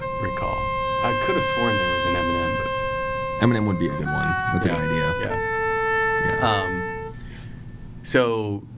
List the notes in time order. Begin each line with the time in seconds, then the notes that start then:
0.00 C5
4.03 F#4
4.68 B4
5.29 A4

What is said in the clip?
recall. I could have sworn there was an Eminem, but Eminem would be a good one. That's yeah, a good idea. Yeah. Yeah. Um, so